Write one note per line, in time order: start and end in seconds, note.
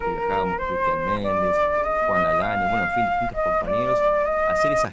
0.00 0.58 A#4
0.58 1.19 C5
1.23 1.83 D5
1.83 2.41 D#5
2.41 3.32 F5
3.33 3.63 D#5
3.66 4.24 D5
4.24 4.85 D#5